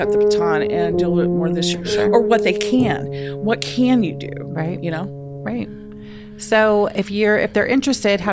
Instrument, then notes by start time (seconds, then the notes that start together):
tuba
0.00 G#3
0.91 F3
1.85 G#3
2.78 C#3
5.54 G#3